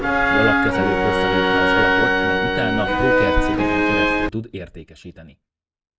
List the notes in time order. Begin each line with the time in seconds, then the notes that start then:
0.00 C#4 G#4 F5
0.71 F#3 A#4 F#5
2.86 B3 D#4 B4
3.58 G#3 C5 G#5